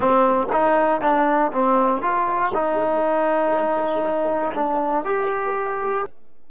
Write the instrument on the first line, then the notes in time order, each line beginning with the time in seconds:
trombone
0.00 C4
0.52 D#4
1.01 D4
1.52 C4
2.01 F4
2.53 D#4
4.54 D4
5.04 G4